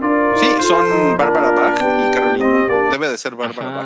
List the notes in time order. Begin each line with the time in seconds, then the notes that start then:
0.00 D4 F4 A#4 D5
0.32 D#4
0.58 F4 A4 C5
0.89 F3 D#4
1.18 A#3 D4 F4 A#4
1.79 B3 G4 G5
2.38 C4 D#5
2.68 A#3 D4 D5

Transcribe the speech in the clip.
Sí, son Bárbara Bach y Caroline Munro. Debe de ser Bárbara Bach.